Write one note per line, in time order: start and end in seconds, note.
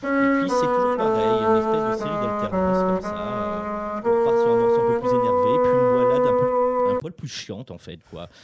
0.03 0.48 C#4
0.48 0.97 B3
0.97 1.97 A3
1.99 2.49 G#3
2.51 3.01 F#3
3.02 4.02 G#3
4.03 5.00 A#3
5.00 7.00 B3